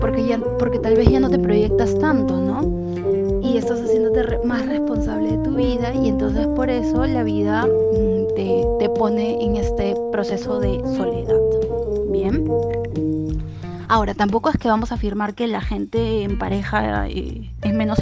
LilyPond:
\new Staff \with { instrumentName = "tuba" } { \time 4/4 \tempo 4 = 144 c'4 b4 a8 g8 f4 | g4 c'4~ c'16 f4 g8.~ | g16 c'8 ais8 a4 ais8 c'8 d'8.~ | d'16 dis'4 b4 c'4 d'8.~ |
d'16 dis'2 a4.~ a16~ | a16 ais2.~ ais8.~ | ais4 b4 c'8 ais8 a4 | ais8 gis8 g8 dis8 ais4 dis4 | }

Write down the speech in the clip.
Porque, ya, porque tal vez ya no te proyectas tanto, ¿no? y estás haciéndote más responsable de tu vida y entonces por eso la vida mm, te, te pone en este proceso de soledad. Bien. Ahora, tampoco es que vamos a afirmar que la gente en pareja eh, es menos